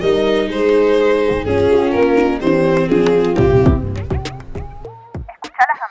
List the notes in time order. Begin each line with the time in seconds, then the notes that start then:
0.00 G3 D#4 A#4 D#5
0.47 G#3 G#4 C5
1.43 C#4 F4 G#4
1.91 A#3 A#4
2.40 E3 C4 G4 C5
2.88 F3 F4 G#4
3.35 C3 G4
3.58 E4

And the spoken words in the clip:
vemos la próxima. Escuchalas